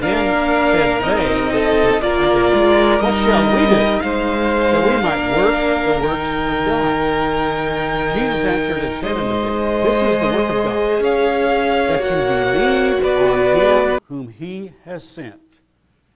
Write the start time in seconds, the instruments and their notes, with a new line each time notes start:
0.00 cello A#3, viola D4, violin A#4 F5
0.99 cello C4, viola D#4, violin D#5
1.51 violin A4
2.01 cello A#3, viola F4, violin A#4 D5
2.53 cello G#3
2.99 cello G3, viola D#4, violin D#5
4.00 cello G#3, violin C5 F5
5.01 cello A#3, viola D4, violin A#4
6.02 cello D#3, viola D#4, violin G5
9.02 cello G#3, violin C5 D#5
10.02 viola G#4
10.99 cello C#4, violin C#5 F5
11.98 cello A#3, viola F#4, violin F#5
13.02 cello B3, violin B4 D5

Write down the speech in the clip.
Then said they, that's the people, unto him, What shall we do that we might work the works of God? Jesus answered and said unto them, This is the work of God, that you believe on him whom he has sent.